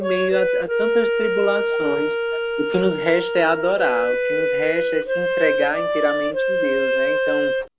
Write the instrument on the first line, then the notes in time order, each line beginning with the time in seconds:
clarinet
0.00 C#5
0.31 B4
0.67 A#4
3.76 B4
5.05 C5
5.72 D5
6.33 C5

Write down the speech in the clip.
meio a, a, tantas tribulações, o que nos resta é adorar, o que nos resta é se entregar inteiramente em Deus, né? Então,